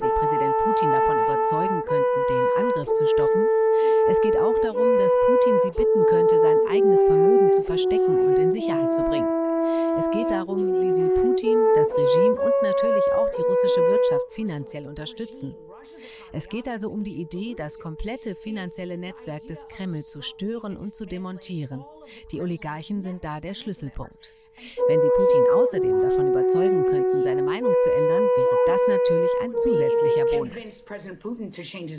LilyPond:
\new Staff \with { instrumentName = "horn" } { \time 4/4 \tempo 4 = 63 a'2 b'4 a'4~ | a'4 b'4 a'4 g'4 | fis'4 e'2 fis'4 | a'8 b'8 cis''4 b'4 a'4~ |
a'1~ | a'1~ | a'2 b'4 fis'4~ | fis'4 b'2 ais'4 | }